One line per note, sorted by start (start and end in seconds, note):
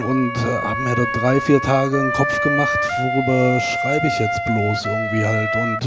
0.00 1.91 C#5
1.91 2.88 D5
2.88 4.82 F5
4.83 5.79 E5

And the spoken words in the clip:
und äh, haben mir da drei, vier Tage einen Kopf gemacht, worüber schreibe ich jetzt bloß irgendwie halt. Und